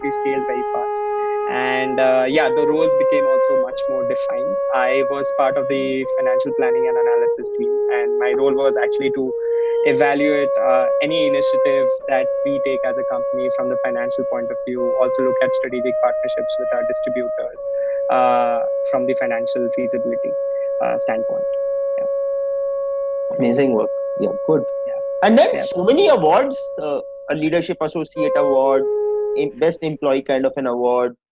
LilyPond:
\new Staff \with { instrumentName = "horn" } { \time 4/4 \tempo 4 = 65 gis'2~ gis'8 ais'8 c''4 | cis''2~ cis''8 c''8 ais'4 | gis'2 ais'4 cis''4 | c''4 cis''2. |
c''4 dis''2 cis''4~ | cis''1~ | cis''1~ | cis''2~ cis''8 c''8 gis'4 | }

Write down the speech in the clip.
We scaled very fast. And uh, yeah the roles became also much more defined. I was part of the financial planning and analysis team and my role was actually to evaluate uh, any initiative that we take as a company from the financial point of view. Also look at strategic partnerships with our distributors uh, from the financial feasibility uh, standpoint. Yes. Amazing work. Yeah good. Yes. And then yes. so many awards uh, a leadership associate award best employee kind of an award.